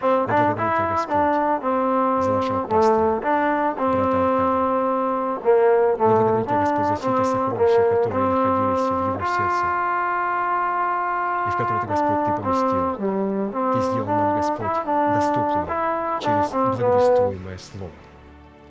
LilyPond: \new Staff \with { instrumentName = "trombone" } { \time 4/4 \tempo 4 = 111 c'8 d'8 e'4 d'4 c'4~ | c'4 a4 d'4 c'4~ | c'2 ais4 a4 | d'4 c'4 ais4 c'4~ |
c'4 f'2.~ | f'2 d'4 c'4 | g4 c'4 d'4 e'8 d'8~ | d'4 e'4 d'8 c'8 b4 | }